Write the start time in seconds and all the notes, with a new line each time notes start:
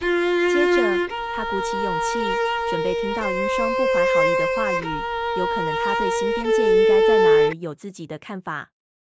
0.00 F4
1.09 A#4
3.21 C5
4.83 A#4
6.44 A4